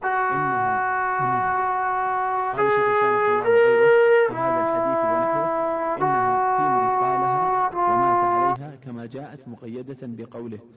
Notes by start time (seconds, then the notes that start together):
0.02 F#4
2.57 G#4
3.44 A#4
4.30 E4
6.00 F#4
7.71 F4